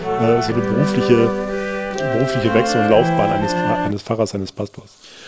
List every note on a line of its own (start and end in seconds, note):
0.00 0.49 F#3
0.00 0.49 A3
0.00 0.52 A4
0.00 0.49 F#5
0.49 1.95 G3
0.49 1.48 B3
0.49 1.47 G4
0.49 1.95 D5
1.47 2.43 G4
1.47 1.95 B4
1.95 2.43 C4
1.95 3.90 C5
1.95 2.44 E5
2.43 2.93 A3
2.43 2.66 C4
2.43 2.92 F5
2.66 2.91 D4
2.92 3.41 E3
2.92 3.43 E4
2.92 3.40 G5
3.40 3.90 F3
3.40 3.91 D4
3.40 3.89 A5